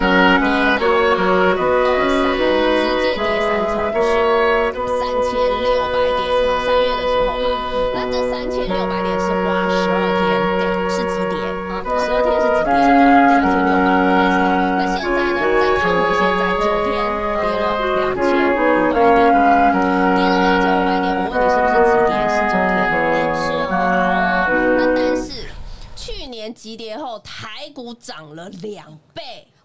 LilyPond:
<<
  \new Staff \with { instrumentName = "flute" } { \time 4/4 \tempo 4 = 76 fis''4 cis''4 dis''4 b'4 | e''2 dis''2~ | dis''2. cis''4~ | cis''2. dis''4 |
f''4 fis''2 gis''4~ | gis''4 dis''2 cis''4 | f''4 fis''2 dis''4~ | dis''4 cis''2 b'4 | }
  \new Staff \with { instrumentName = "oboe" } { \time 4/4 ais'8 b'8 cis''8 ais'8 b'2~ | b'4 cis''4 b'2~ | b'2. ais'4~ | ais'2. b'8 ais'8 |
gis'4 ais'2 cis''4~ | cis''2 c''4 gis'4 | cis''8 b'8 ais'2 fis'4 | gis'2 fis'2 | }
  \new Staff \with { instrumentName = "clarinet" } { \time 4/4 cis'4 fis'2. | gis'4 fis'2.~ | fis'1~ | fis'1 |
cis'2. f'8 fis'8 | gis'2~ gis'8 fis'8 f'8 dis'8 | cis'2. b4~ | b2 ais4 dis'4 | }
  \new Staff \with { instrumentName = "bassoon" } { \time 4/4 fis8 gis8 ais8 fis8 b8 cis'8 dis'4 | gis4 ais4 b2~ | b2 b,4 fis4~ | fis2. b4 |
cis'4 fis2 cis8 dis8 | f8 fis8 gis2 cis'8 b8 | ais8 gis8 fis2 b8 ais8 | gis8 fis8 e4 fis4 b,4 | }
>>